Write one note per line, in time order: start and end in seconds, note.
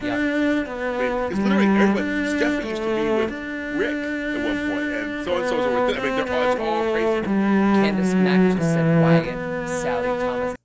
0.00 0.66 D4
0.66 1.32 B3
1.33 1.97 G3
1.97 2.63 D4
2.63 3.28 A3
3.28 5.26 D4
5.28 5.94 B3
5.97 6.27 C4
6.27 6.57 B3
6.57 7.23 A3
7.25 7.91 G3
7.91 8.57 F#3
8.58 9.24 E3
9.24 10.56 B3